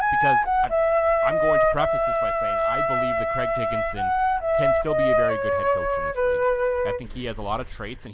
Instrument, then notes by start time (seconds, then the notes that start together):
flute
0.00 G#5
0.44 F#5
0.69 E5
1.30 D#5
1.76 E5
3.95 F#5
4.40 E5
4.85 D#5
5.28 C#5
6.14 B4